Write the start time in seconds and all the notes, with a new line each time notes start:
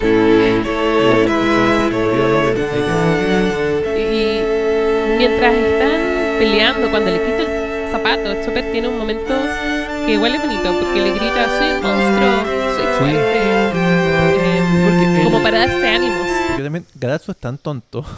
0.00 A2 C#4 E4 A4
0.63 A3 E4 A4 C#5
1.26 G#3 B4 E5
1.91 A3 A4 C#5
2.55 D3 D4 F#5
2.87 E3
3.19 F#3
3.49 D3
3.83 A3 C#4 E5
9.24 D4 F#5
9.88 A5
10.52 F4 D5
10.85 C4
11.17 B3 G4 G5
11.81 G3 C5 F5
12.12 B4
12.44 C4 C5 E5
12.75 B3
13.09 A3 A4 F5
13.39 G3
13.71 F3 G4 G5
14.03 E3
14.36 F3 A5
14.70 F4
15.33 F4
15.63 G5
15.95 A5
16.29 E4